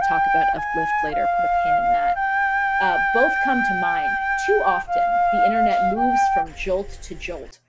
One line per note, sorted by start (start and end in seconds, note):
0.00 0.54 G5
0.56 1.10 G#5
1.11 2.15 F5
2.15 4.85 G5
4.86 5.94 F5
5.94 6.48 G5